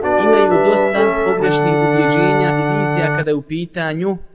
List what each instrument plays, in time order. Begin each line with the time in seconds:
0.00 tuba B3, trombone D4, horn F#4, trumpet D5
0.25 tuba A3
0.50 tuba G3, horn B4, trumpet E5
0.93 tuba A3, trombone C#4, horn A4
1.39 tuba D3, trombone D4, trumpet F#5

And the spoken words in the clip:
imaju dosta pogrešnih ubjeđenja i vizija kada je u pitanju